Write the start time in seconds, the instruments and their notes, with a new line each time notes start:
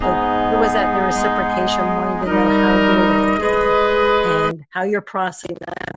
0.00 bassoon G#2, clarinet B3, oboe D#4, flute G#4
1.14 bassoon G#3
2.24 bassoon G3, clarinet D#4, oboe A#4, flute D#5
3.38 bassoon G#3, clarinet G#4, oboe B4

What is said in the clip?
But there was that the reciprocation, wanting to know how you were doing and how you're processing that.